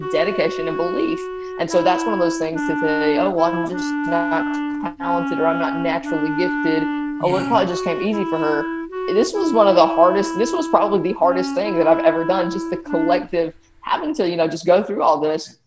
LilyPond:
\new Staff \with { instrumentName = "clarinet" } { \time 4/4 \tempo 4 = 145 fis'1 | e'2 d'2 | e'4 d'2. | cis'2~ cis'8 d'4.~ |
d'4. cis'4 fis'4 e'8~ | e'4. fis'4 e'4.~ | e'2. cis'4 | e'2. d'4 | }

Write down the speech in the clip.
dedication and belief. And so that's one of those things to say, oh, well, I'm just not talented or I'm not naturally gifted. Oh, it probably just came easy for her. This was one of the hardest, this was probably the hardest thing that I've ever done, just the collective having to, you know, just go through all this.